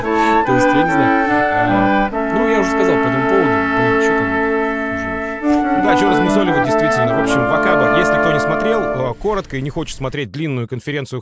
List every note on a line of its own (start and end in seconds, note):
0.00 0.41 A3
0.00 0.44 E4
0.00 0.44 C#5
0.00 0.46 A5
0.44 0.87 B3
0.44 0.86 D4
0.44 0.85 B4
0.44 1.27 G5
0.86 1.27 C#4
0.86 1.24 E4
0.86 1.69 A4
1.24 2.07 D4
1.24 1.68 D4
1.24 1.67 F#5
1.67 2.09 G3
1.67 2.11 B4
1.67 2.08 G5
2.10 5.39 A3
2.10 5.41 C#4
2.10 5.82 A4
2.10 5.42 E5
5.39 5.60 D4
5.39 6.86 D4
5.39 6.25 F#5
5.62 5.82 C#4
5.82 6.03 B3
5.82 6.44 B4
6.05 6.23 A3
6.23 6.44 G3
6.23 6.43 E5
6.43 6.65 E3
6.43 6.66 G4
6.43 6.54 F#5
6.55 6.63 G5
6.63 7.06 A3
6.63 7.07 A4
6.63 7.25 E5
6.86 7.06 B3
7.06 7.47 A2
7.06 7.46 C#4
7.06 7.27 G4
7.26 9.14 F4
7.26 9.12 D5
7.46 9.12 D3
7.46 9.11 A3